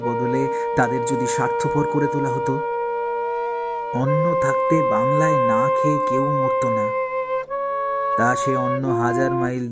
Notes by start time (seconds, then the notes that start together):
0.00 A#4
4.04 C5
7.47 C#5
8.80 F4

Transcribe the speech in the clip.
বদলে তাদের যদি স্বার্থপর করে তোলা হতো? অন্ন থাকতে বাংলায় না খেয়ে কেউ মরত না। তা সে অন্য হাজার মাইল